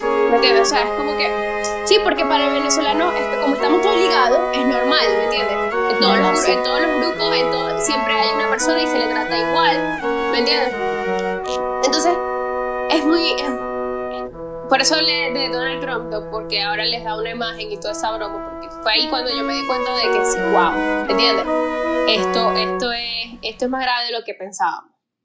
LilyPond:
<<
  \new Staff \with { instrumentName = "trumpet" } { \time 4/4 \tempo 4 = 84 cis''4 dis''2 e''4~ | e''2 dis''4. e''8 | fis''8 e''8 dis''4 e''2 | fis''4 gis''4 fis''2 |
dis''1 | gis''1~ | gis''1 | fis''4. e''8 dis''4 cis''4 | }
  \new Staff \with { instrumentName = "viola" } { \time 4/4 gis'8 g'8 c''2 cis''4 | b'4 cis''4 b'2 | cis''4 b'2 cis''4 | b'2 cis''8 b'8 ais'4 |
b'1~ | b'1~ | b'2. cis''4~ | cis''8 ais'8 b'8 cis''8 b'2 | }
  \new Staff \with { instrumentName = "saxophone" } { \time 4/4 cis'4 gis'2.~ | gis'4 fis'2 gis'4 | fis'2 gis'4 a'4 | dis'4 e'8 dis'8 cis'4 fis'4~ |
fis'1 | e'1~ | e'1 | fis'8 e'8 dis'8 cis'8 dis'8 e'8 fis'4 | }
  \new Staff \with { instrumentName = "bassoon" } { \time 4/4 ais4 gis2 cis'4 | gis4 ais4 b4 ais8 gis8 | ais4 b4 e4 a8 gis8 | b4 e4 ais4 gis8 fis8 |
b2. b,4 | e1~ | e4 e'4. dis'8 cis'8 b8 | ais8 fis8 gis8 ais8 b4 fis4 | }
>>